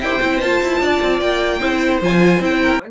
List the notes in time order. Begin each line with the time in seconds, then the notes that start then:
0.00 E4 G4 C5 G5
0.22 C4 E4
0.40 F4 A5
0.62 E4
0.80 D4 D5
1.01 C4
1.19 A#3 G5
1.59 C4 E4 C5
2.01 F3 F4 G#5
2.39 C4 E4 G5
2.62 A#4